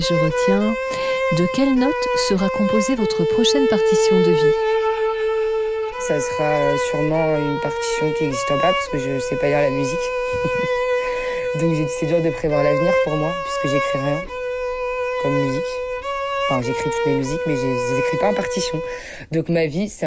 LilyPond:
\new Staff \with { instrumentName = "violin" } { \time 4/4 \tempo 4 = 101 c''8 b'8 c''2 b'4 | c''4 a'2.~ | a'2 b'2 | ais'2 cis''4 b'4~ |
b'1~ | b'4 c''4 cis''2 | b'2. cis''4 | ais'4 b'2. | }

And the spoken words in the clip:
je retiens. De quelle note sera composée votre prochaine partition de vie? Ça sera sûrement une partition qui n'existe pas parce que je sais pas lire la musique. Donc c'est dur de prévoir l'avenir pour moi puisque j'écris rien comme musique. Enfin, j'écris toutes mes musiques, mais je les écris pas en partition. Donc ma vie, c'est